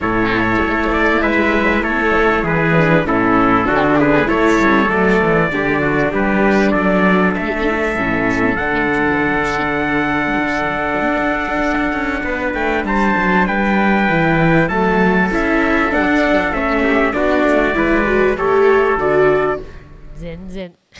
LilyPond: <<
  \new Staff \with { instrumentName = "trumpet" } { \time 4/4 \tempo 4 = 98 cis''4. d''8 e''4 cis''4 | b'4 a'4. b'8 cis''4 | d''2 b'4 d''4 | e''2 fis''2~ |
fis''1~ | fis''8 g''8 a''4 g''2 | a''4 e''4 fis''4 e''4 | d''2 cis''4 d''4 | }
  \new Staff \with { instrumentName = "trumpet" } { \time 4/4 a'2 b'4 a'4 | gis'4 e'4 fis'8 gis'8 a'4~ | a'4 g'8 fis'8 g'4 a'4~ | a'1~ |
a'1 | b'4 c''4 b'2 | a'2.~ a'8 g'8 | fis'4 b'4 a'2 | }
  \new Staff \with { instrumentName = "viola" } { \time 4/4 e'1~ | e'8 d'8 cis'4 d'4 e'4 | a4 d'2.~ | d'4 cis'4 d'2~ |
d'1~ | d'2. e'4 | a4 e'4 d'4 cis'4 | d'4 e'8 fis'8 g'4 fis'4 | }
  \new Staff \with { instrumentName = "cello" } { \time 4/4 a,4 a4 gis4 a4 | e4 a,4 d4 a8 g8 | fis8 e8 d4 g4 fis4 | a4 a,4 d2~ |
d2 d'4. cis'8 | b8 a8 g8 fis8 g4 e4 | fis4 cis'4 d'4 a4 | b8 a8 gis4 a4 d4 | }
>>